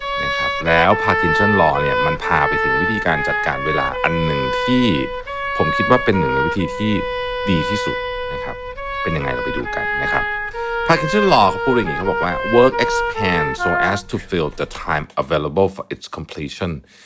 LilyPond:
\new Staff \with { instrumentName = "oboe" } { \time 4/4 \tempo 4 = 137 cis''4. b'8 a'2 | b'4 a'2 gis'4 | cis''4 b'2. | cis''2 ais'4 b'4~ |
b'1 | cis''4 b'4 gis'2 | ais'4 c''4 ais'4 gis'8 ais'8 | c''4 ais'4 a'4 f'4 | }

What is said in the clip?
นะครับแล้ว Parkinson Law เนี่ยมันพาไปถึงวิธีการจัดการเวลาอันหนึ่งที่ ผมคิดว่าเป็นหนึ่งในวิธีที่ดีที่สุดนะครับเป็นยังไงเราไปดูกันนะครับ Parkinson Law เขาพูดอย่างนี้เขาบอกว่า work expands so as to fill the time available for its completion